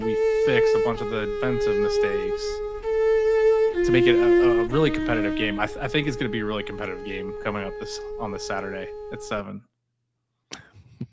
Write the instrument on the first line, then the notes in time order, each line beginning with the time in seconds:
viola
0.01 A4
0.94 G#4
2.82 A4
3.73 F4
4.71 D#4
5.65 G#4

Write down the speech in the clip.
we fix a bunch of the defensive mistakes to make it a, a really competitive game. I, th- I think it's going to be a really competitive game coming up this on this Saturday at seven.